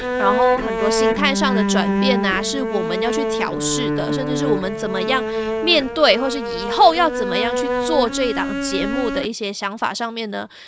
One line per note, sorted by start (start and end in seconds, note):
0.00 0.58 B3
0.60 1.15 A3
1.15 2.31 G3
2.34 3.47 A3
3.47 4.62 D3
4.62 5.77 A3
5.81 6.93 A#3
6.93 8.07 B3
8.07 9.23 C#4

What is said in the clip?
然后很多心态上的转变啊，是我们要去调试的，甚至是我们怎么样面对，或是以后要怎么样去做这档节目的一些想法上面呢，